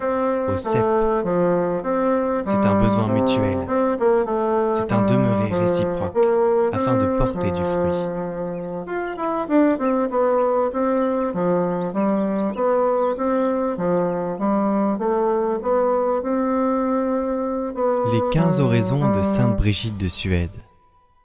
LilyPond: \new Staff \with { instrumentName = "bassoon" } { \time 4/4 \tempo 4 = 98 c'4 a4 f4 c'4 | g4 c4 c'8 ais8 a4 | g4 f4 ais4 c'4 | f2~ f8 f'8 e'8 d'8 |
c'8 b4 c'4 f4 g8~ | g8 b4 c'4 f4 g8~ | g8 a4 b4 c'4.~ | c'4 b4 fis4 g4 | }